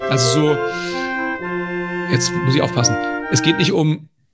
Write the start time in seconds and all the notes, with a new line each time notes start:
0.00 C4 G4 C5 E5
0.22 A#3
0.44 A3 F4 F5
0.70 F3
0.91 C4 G5
1.14 E4
1.39 F3 F4 A5
2.77 D4 A#4 F5
3.21 D#4 G5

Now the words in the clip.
Also so, jetzt muss ich aufpassen. Es geht nicht um